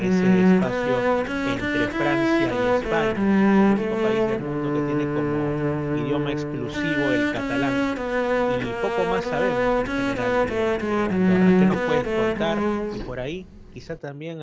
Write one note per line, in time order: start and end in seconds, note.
0.00 0.62 F#3
0.62 1.25 B3
1.27 1.58 C#4
1.59 1.91 D4
1.91 2.49 E4
2.49 2.80 B3
2.84 3.15 A3
3.16 3.76 G3
3.76 4.38 A3
4.38 6.73 D3
6.73 7.35 D4
7.36 7.97 C#4
7.97 8.59 B3
8.63 9.23 A#3
9.23 9.85 B3
9.86 10.16 C#4
10.16 10.48 B3
10.48 10.80 A3
10.80 11.09 G#3
11.09 11.72 F#3
11.74 12.05 B3
12.05 12.36 A3
12.36 12.99 G#3